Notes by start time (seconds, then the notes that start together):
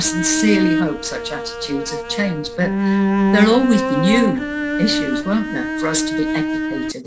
0.02 D#4
0.86 A#3
2.61 G3
3.49 C4
4.38 D4
5.23 D#4